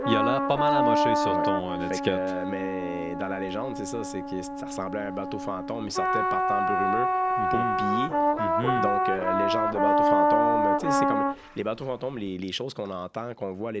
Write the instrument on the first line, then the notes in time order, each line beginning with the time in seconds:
trombone
0.00 C#4
0.56 D4
1.62 C#4
5.94 F#4
8.11 D4
8.36 E4
8.66 F#4
9.20 E4
9.75 D4
10.81 C#4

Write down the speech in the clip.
Il a l'air pas mal amoché sur Ouais. ton euh, que, étiquette. euh, mais dans la légende, c'est ça, c'est que ça ressemblait à un bateau fantôme. Il sortait par temps brumeux pour Mhm. piller. Mhm. Donc, euh, légende de bateau fantôme. Tu sais, c'est comme les bateaux fantômes, les, les choses qu'on entend, qu'on voit, les